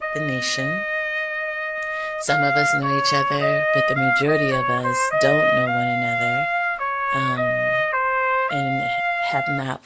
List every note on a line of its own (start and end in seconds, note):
0.00 2.27 D#5
2.27 2.81 F5
2.81 3.38 C#5
3.40 3.95 D#5
3.95 4.23 F5
4.27 4.51 D#5
4.51 4.79 C#5
4.83 5.10 C5
5.10 5.66 D#5
5.66 6.78 F5
6.78 7.35 C#5
7.36 7.92 D#5
7.92 8.49 C5
8.49 9.62 F5